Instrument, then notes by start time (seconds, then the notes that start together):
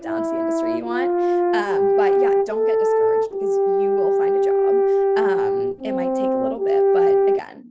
horn
0.00 E4
0.84 F4
1.65 G4
2.47 A4
3.31 G4
5.78 C4
6.57 G4